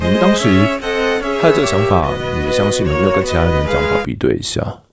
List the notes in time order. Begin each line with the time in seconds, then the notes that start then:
0.00 G#3 G#4 C5 D#5
0.37 C#4 C#5 E5
0.80 C4 A4 D#5 F#5
1.20 C#4 G#4 C#5 E5
1.41 B3
1.61 A#3 G4
2.02 B3 F#4 B4 D#5
2.84 A#3 C#5
3.22 B3 B4 D#5
3.65 G#3 G#4 F5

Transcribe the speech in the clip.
你们当时。他的这个想法，你们相信吗？有没有跟其他人的讲法比对一下？